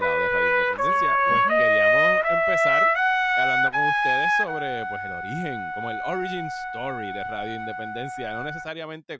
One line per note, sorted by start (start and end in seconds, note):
0.00 0.74 B4
0.77 1.49 C#5
1.49 2.23 D#5
2.24 2.95 E5
2.95 3.69 F#5
3.72 4.46 G#5
4.46 8.68 F#5